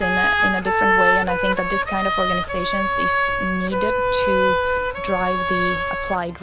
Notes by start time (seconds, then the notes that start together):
0.00 G#4
0.64 A4
1.27 B4
1.55 C#5
1.85 D#5
2.47 C#5
3.71 B4
4.93 C#5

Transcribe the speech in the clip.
in a, in a different way and I think that this kind of organizations is needed to drive the applied